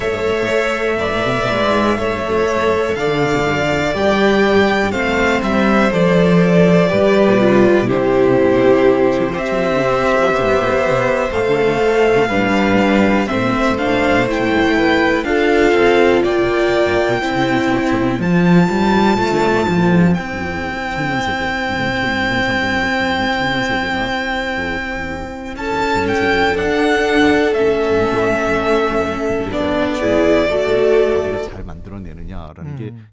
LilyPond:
<<
  \new Staff \with { instrumentName = "violin" } { \time 4/4 \tempo 4 = 61 e''2. f''4 | g''4 f''8 e''8 d''2 | c''4. e''2 f''8~ | f''4. e''8 f''8 g''4 f''8~ |
f''8 g''2 a''4.~ | a''8 g''2.~ g''8~ | g''2 a''8 g''8 fis''4 | e''2 d''2 | }
  \new Staff \with { instrumentName = "violin" } { \time 4/4 cis''4 d''4 cis''4 d''4~ | d''4 c''2 b'4 | g'4. c''2~ c''8~ | c''8 b'4 c''4. b'8 a'8~ |
a'8 d''4 c''2~ c''8~ | c''1~ | c''2 a'2~ | a'2~ a'8 gis'8 a'4 | }
  \new Staff \with { instrumentName = "viola" } { \time 4/4 a'4 b'4 a'2 | g'4 c'4 a'4 g'8 f'8 | e'4. g'2 a'8~ | a'8 d'4 c'8 d'8 e'4 f'8~ |
f'4. e'4 f'4.~ | f'8 e'2.~ e'8~ | e'2. d'4 | cis'2 d'8 e'8 fis'4 | }
  \new Staff \with { instrumentName = "cello" } { \time 4/4 a4. gis8 a4 d4 | g4 a8 g8 f4 g4 | c4. c'4 b4 a8~ | a8 g4 a2 d'8 |
c'8 ais4 c'4 f8 g8 a8 | f8 c'2.~ c'8~ | c'2 cis'4 d'4 | a2 b4 a4 | }
>>